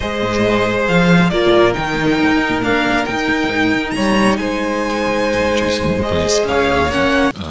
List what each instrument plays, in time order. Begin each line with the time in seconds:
0.00 cello G#3, viola G#4, violin C5 D#5
0.88 cello F3, violin F5
1.29 cello A#3, viola F4, violin A#4 D5
1.73 cello D#3, viola D#4, violin G5
2.19 cello D#4
2.62 viola A#3, cello D4, violin F5
3.05 viola D#4, cello D#4, violin G5
3.90 violin C#5 A#5
3.97 cello G3
4.37 cello G#3, violin C5 G#5
6.01 viola G#4, violin D#5
6.43 cello C#4, violin C#5 F5
6.88 cello A#3, viola C#4, violin F#5